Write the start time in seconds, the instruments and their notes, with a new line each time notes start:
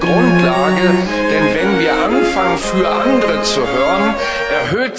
0.00 cello F3, viola F4, violin C#5 G#5
0.51 cello F#3, viola F#4, violin A#5
0.79 viola F4
1.05 cello G#3, viola D#4, violin C5 G#5
1.56 cello A#3, viola C#4, violin A#4 F#5
1.83 cello C4, viola D#4
2.08 cello C#4, viola F4, violin G#4 F5
2.34 viola G4, violin A#4
2.59 cello G#3, viola G#4, violin C5 D#5
3.63 cello C#4, violin C#5 F5
4.17 cello A#3, viola A#4, violin G5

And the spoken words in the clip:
Grundlage, denn wenn wir anfangen, für andere zu hören, erhöht